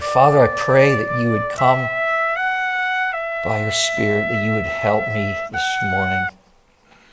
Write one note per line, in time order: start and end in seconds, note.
0.00 1.57 D5
1.57 2.36 E5
2.36 3.13 F#5
3.13 5.49 E5
5.53 6.29 F#5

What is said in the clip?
Father, I pray that you would come by your Spirit that you would help me this morning.